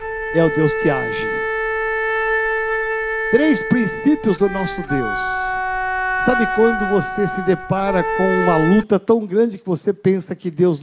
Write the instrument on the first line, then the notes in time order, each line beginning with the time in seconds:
oboe
0.00 A4
4.39 G4
4.87 F#4
7.85 A4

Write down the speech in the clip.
é o Deus que age. Três princípios do nosso Deus. Sabe quando você se depara com uma luta tão grande que você pensa que Deus